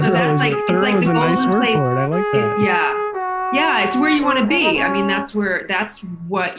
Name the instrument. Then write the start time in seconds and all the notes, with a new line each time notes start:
trombone
0.00 F#4
0.51 G#4
1.05 F#4
2.11 G#4
3.14 F#4
4.20 C4
4.47 C#4
4.61 D#4
4.76 C#4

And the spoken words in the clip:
is, like, a, thorough like is a nice word place. for it. I like that. It, yeah, yeah it's where you want to be. I mean that's where that's what